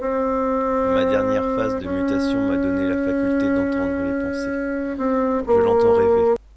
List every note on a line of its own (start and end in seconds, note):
0.00 1.82 C4
1.83 4.97 C#4
4.97 5.43 C4
5.46 6.36 A#3